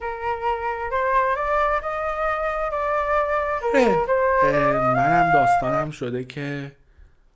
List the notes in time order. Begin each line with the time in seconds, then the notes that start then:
0.00 A#4
0.90 C5
1.35 D5
1.81 D#5
2.70 D5
3.61 A#4
4.07 C5
4.51 D5
4.72 D#5
4.94 F5
5.62 D#5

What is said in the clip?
آره منم داستانم شده که